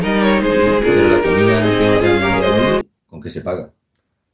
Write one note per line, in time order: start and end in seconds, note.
0.00 0.42 G3
0.00 0.80 D#4
0.00 0.41 A#4
0.00 0.22 D#5
0.22 0.42 C#5
0.42 0.82 G#3
0.42 1.23 G#4
0.42 0.82 C5
0.83 1.23 D4
0.83 1.22 F4
0.83 1.62 A#4
1.22 2.00 D#4
1.22 1.63 D#4
1.22 1.61 G4
1.61 2.03 C4
1.61 2.21 G#4
1.61 2.02 D#5
2.00 2.44 C#4
2.00 2.20 F4
2.00 2.41 F5
2.21 2.31 G4
2.21 2.40 A#4
2.32 2.62 G#4
2.40 2.81 G#3
2.40 2.80 C5
2.40 2.81 D#5
2.63 2.81 F#4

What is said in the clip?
se termina todo. Pero la comida que va a dar mi amiga Loli, ¿con qué se paga?